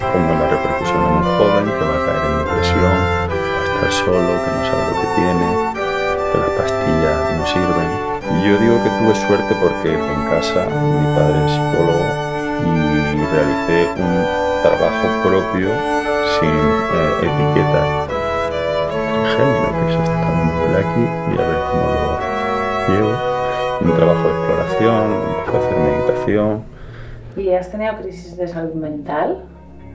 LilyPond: <<
  \new Staff \with { instrumentName = "violin" } { \time 4/4 \tempo 4 = 73 c''4. d''8 e''4 f''4 | g''4 a''2 g''8 a''8~ | a''2 g''2 | e''4 fis''2~ fis''8 g''8 |
a''4 g''2 fis''4 | e''4 d''4 e''8 d''8 cis''4 | b'2 dis''4 e''4 | dis''4 cis''2 b'4 | }
  \new Staff \with { instrumentName = "flute" } { \time 4/4 g'4 a'8 b'8 c''2 | b'4 e''4 a'4 d''4 | e''4 d''8 a'8 b'2 | a'1~ |
a'4 b'4 cis''4 a'8 d''8 | cis''4 a'4 b'4 a'4 | gis'2 b'4 cis''4 | b'2 ais'4 fis'4 | }
  \new Staff \with { instrumentName = "trombone" } { \time 4/4 e'4 f'4 g'4 a'4 | g'2 fis'4 g'4~ | g'4 fis'4 d'2 | cis'4 d'2. |
e'4 d'4 e'4 d'8 a'8~ | a'8 g'8 fis'4 e'2~ | e'2 fis'2~ | fis'4 gis'4 fis'8 e'8 dis'4 | }
  \new Staff \with { instrumentName = "double bass" } { \time 4/4 c'4 f4 c'4 f,4 | e'8 d'8 c'4. a8 b4 | c'4 d'4 g2 | a4 d2 d'4 |
cis'4 b4 a4 d'4 | a4 d4 gis4 a4 | e2 b4 ais4 | b4 e4 fis4 b,4 | }
>>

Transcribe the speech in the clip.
cómo es la repercusión en un joven que va a caer en depresión, que va a estar solo, que no sabe lo que tiene, que las pastillas no sirven. yo digo que tuve suerte porque en casa mi padre es psicólogo y realicé un trabajo propio sin eh, etiqueta trigémino, que es esto, a mí me duele aquí y a ver cómo lo llevo. Un trabajo de exploración, empecé a hacer meditación. ¿Y has tenido crisis de salud mental?